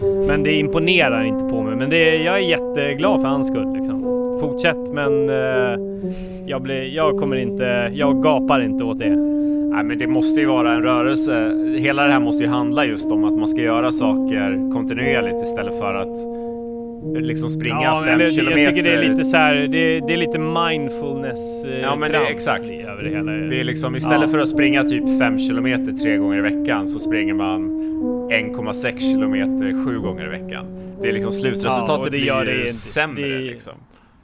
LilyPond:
\new Staff \with { instrumentName = "tuba" } { \time 4/4 \tempo 4 = 60 g4 c'4 b4 c'4 | b4 a8 g8 fis4 g4 | c'4 d'4 dis'2 | d'4 dis'4 c'4 ais4~ |
ais4 dis4 dis'8 d'8 c'4 | ais2. dis4 | dis'8 d'8 c'4 d'4 dis'4 | b4 c'4 fis4 g4 | }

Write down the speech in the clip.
men det imponerar inte på mig. Men det, jag är jätteglad för hans skull liksom. Fortsätt, men eh, jag, blir, jag kommer inte, jag gapar inte åt det. Nej, men det måste ju vara en rörelse. Hela det här måste ju handla just om att man ska göra saker kontinuerligt istället för att liksom springa ja, fem eller, kilometer. Jag tycker det är lite så här, det, det är lite mindfulness eh, Ja men det är exakt. över det hela. Det är liksom istället ja. för att springa typ fem kilometer tre gånger i veckan så springer man 1,6 kilometer sju gånger i veckan. Det är liksom slutresultatet ja, det blir ju det sämre det, liksom.